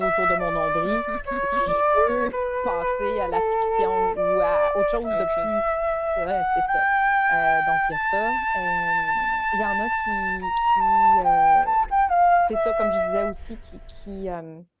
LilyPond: \new Staff \with { instrumentName = "flute" } { \time 4/4 \tempo 4 = 144 e''4 d''2 cis''4 | d''4 cis''8 b'2~ b'8 | a'2 d''2 | e''2. fis''4 |
g''2. a''4~ | a''1~ | a''4 ais''4 a''4 g''4 | a''8 g''8 f''4 e''2 | }